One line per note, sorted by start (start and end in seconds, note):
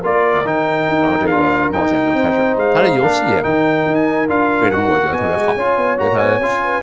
0.00 0.45 A#3
0.00 0.45 F4
0.00 2.13 A#4
0.00 0.47 D5
0.45 0.87 D#3
0.45 1.30 D#4
0.45 1.27 G5
0.88 1.31 D#4
1.27 1.73 D4
1.27 1.73 F4
1.27 1.69 F5
1.72 3.00 D#4
1.72 2.13 D#4
1.72 2.57 G5
2.13 2.56 C4
2.13 3.00 C5
2.56 2.99 G#3
2.56 3.43 F5
3.01 3.43 A#3
3.01 3.42 D4
3.01 5.15 A#4
3.42 3.85 D#3
3.42 4.27 D#4
3.42 3.95 G5
3.85 4.28 D#4
3.95 4.27 G#5
4.28 4.71 D4
4.28 4.71 F4
4.28 4.70 F5
4.70 4.91 D#4
4.70 5.58 F#4
4.70 5.12 F#5
4.91 5.12 A#3
5.12 5.33 B3
5.12 5.55 D#5
5.12 5.97 G#5
5.35 5.56 G#3
5.55 5.76 C#4
5.55 5.97 F4
5.55 6.61 C#5
5.76 5.98 B3
5.97 6.20 A#3
5.97 6.40 F#4
5.97 6.18 A#5
6.18 6.39 B3
6.18 6.81 G#5
6.39 6.81 C#4
6.39 6.81 F4
6.63 6.81 B4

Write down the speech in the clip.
啊。然后这个冒险就开始了。它这游戏啊，为什么我觉得特别好呢？因为它